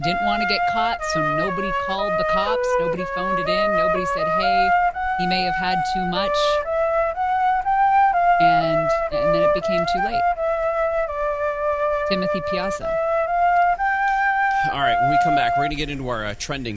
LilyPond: \new Staff \with { instrumentName = "flute" } { \time 4/4 \tempo 4 = 122 f''2 dis''4 cis''4 | dis''4 b'4 cis''4 dis''4 | cis''8 dis''8 f''4 fis''2~ | fis''8 d''4 e''4 fis''4 g''8~ |
g''8 f''4 e''4 d''4 e''8 | f''16 g''16 f''8 e''4. d''4.~ | d''2 e''4 f''4 | g''2 f''2 | }